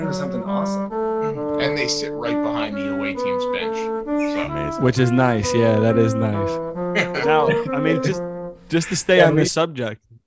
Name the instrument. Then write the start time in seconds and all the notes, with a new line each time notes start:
bassoon
0.00 F#3
0.44 G3
0.89 A3
1.33 D3
2.24 D4
2.70 C#4
3.14 B3
3.58 A3
4.04 D4
4.47 E4
4.95 F4
5.40 B3
5.85 C4
6.31 E3
6.73 F3
7.20 A#3
7.64 C4
8.09 F3